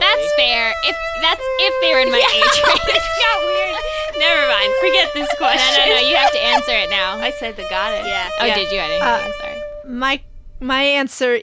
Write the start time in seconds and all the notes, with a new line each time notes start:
0.00 D5
0.48 E5
1.38 C5
2.29 D5
2.77 E5
3.21 D5
3.65 D#5
4.13 D5
4.58 C5
5.03 D5
7.58 D#5
8.02 F5
8.26 D#5
8.45 D5